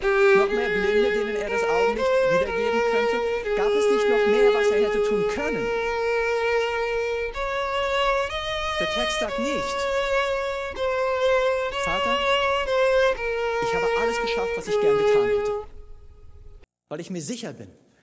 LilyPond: \new Staff \with { instrumentName = "violin" } { \time 4/4 \tempo 4 = 123 g'4 gis'2 ais'4 | c''4 ais'2 gis'4~ | gis'2. ais'4~ | ais'2. cis''4~ |
cis''4 dis''2 cis''4~ | cis''2 c''2 | cis''2 c''4 ais'4~ | ais'2 gis'2 | }